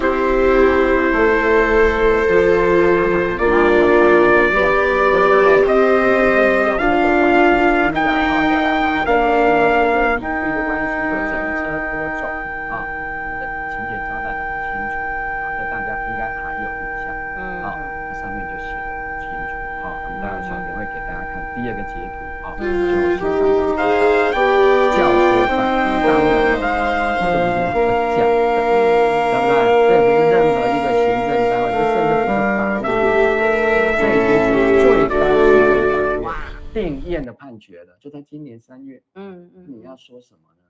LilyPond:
<<
  \new Staff \with { instrumentName = "trumpet" } { \time 4/4 \tempo 4 = 53 c''2. d''4~ | d''4 dis''4 f''4 g''4 | f''4 g''2.~ | g''1~ |
g''1~ | g''4 f''8 g''2 f''8~ | f''1~ | f''4 e''2 d''4 | }
  \new Staff \with { instrumentName = "viola" } { \time 4/4 g'4 a'2 f'4 | d''4 c''4 ais'2~ | ais'1~ | ais'1~ |
ais'1~ | ais'4 c''8 d''4 c''4.~ | c''8 ais'2.~ ais'8~ | ais'4 g'8 ais'8 a'8 g'8 fis'4 | }
  \new Staff \with { instrumentName = "viola" } { \time 4/4 e'2 f'4 d'4 | g'2 f'4 dis'4 | d'4 dis'2.~ | dis'1~ |
dis'1 | f'8 g'8 gis'8 g'8 f'8 dis'4. | d'1~ | d'2 cis'4 a4 | }
  \new Staff \with { instrumentName = "bassoon" } { \time 4/4 c'4 a4 f4 ais4 | b4 c'4 d'4 dis'4 | ais4 dis'2 dis4~ | dis1~ |
dis1~ | dis8 dis'4 b4 c'8 ais8 gis8 | f8 ais2.~ ais8 | a8 g8 a4 a,4 d4 | }
>>